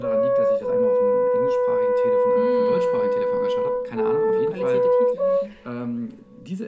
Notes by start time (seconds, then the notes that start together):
0.00 C#5
0.61 B4
3.94 A4
4.56 B4
5.17 C#5